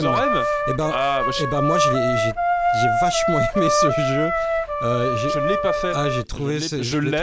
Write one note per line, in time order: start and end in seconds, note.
0.00 0.78 D5
0.82 1.54 C#5
1.54 1.93 D5
1.93 2.32 E5
2.35 3.12 F5
3.12 3.51 E5
3.53 3.88 D5
3.88 4.66 E5
4.67 6.23 D5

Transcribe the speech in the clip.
Other M Et ben, Ah, bah, je, eh ben moi, j'ai j'ai vachement aimé ce jeu. Euh, j'ai- je ne l'ai pas fait. ah, j'ai trouvé, je l'ai- ce- je l'ai l'ai.